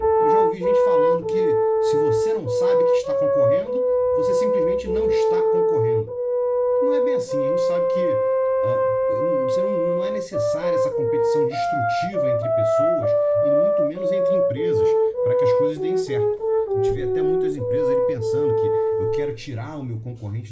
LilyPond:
\new Staff \with { instrumentName = "horn" } { \time 4/4 \tempo 4 = 99 a'4 b'4 a'2 | b'4 cis''4 b'2 | a'2 b'2 | c''1~ |
c''4 d''8 c''8 ais'4 f''4 | d''8 e''4 d''4. cis''4 | a'4 b'4 fis'8 gis'8 a'8 g'8 | fis'4 b'4 a'2 | }